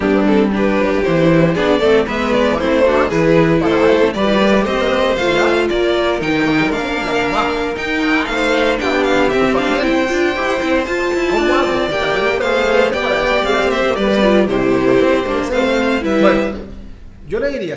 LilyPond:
<<
  \new Staff \with { instrumentName = "violin" } { \time 4/4 \tempo 4 = 116 g'8 a'8 b'4 c''4 d''4 | e''8 d''8 c''4 b'4 c''4 | d''4 dis''4 f''4 d''4 | g''4 f''2 g''4 |
f''4 g''8 f''8 e''8 f''8 g''4~ | g''4 a''2 g''4 | f''4 g''4 f''8 e''8 d''4 | c''2 f''4 e''4 | }
  \new Staff \with { instrumentName = "violin" } { \time 4/4 d'4 g'2 gis'8 a'8 | b'4 e'8 fis'8 gis'4 a'4 | b'4 c''2 ais'4~ | ais'1 |
c''4 g'2 c''4~ | c''2 d''2 | c''4 d''4. c''8 b'4 | g'2 c''4 b'4 | }
  \new Staff \with { instrumentName = "viola" } { \time 4/4 b8 c'8 d'4 e'4 d'8 c'8 | b4 c'8 d'8 e'2 | g'2 f'2 | dis'4 d'2 dis'4~ |
dis'4 d'4 c'8 d'8 e'8 f'8 | g'8 e'8 f'2 g'4 | gis'4 g'2~ g'8 f'8 | e'4. d'8 c'4 e'4 | }
  \new Staff \with { instrumentName = "cello" } { \time 4/4 g2 e4 b8 a8 | gis4 a4 e4 a4 | g4 c'4 a4 ais4 | dis4 ais2 dis'4 |
a4 b4 c'4. d'8 | e'8 c'8 f'8 e'8 d'8 c'8 ais4 | a4 b4 c'4 g4 | c4 c'8 ais8 a4 g4 | }
>>